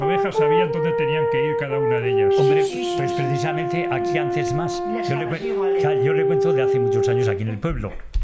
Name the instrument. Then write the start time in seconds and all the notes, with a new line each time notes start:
horn
0.00 G4
0.34 A4
0.66 A#4
1.68 A4
2.01 G4
2.68 F4
5.40 G4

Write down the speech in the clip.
ovejas sabían dónde tenían que ir cada una de ellas. Hombre, sí, sí, pues sí. precisamente aquí antes más. Yo le. Claro, yo le cuento de hace muchos años aquí en el pueblo.